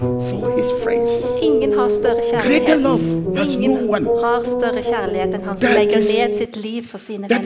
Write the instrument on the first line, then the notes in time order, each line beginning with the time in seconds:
tuba
0.00 B2
0.42 B3
0.80 A#3
1.22 B3
1.41 A3
1.60 G#3
2.02 A#3
2.43 B3
2.84 E3
3.24 F#3
3.62 G#3
4.05 A#3
4.44 B3
4.84 A#3
5.05 G#3
5.22 F#3
5.62 G#3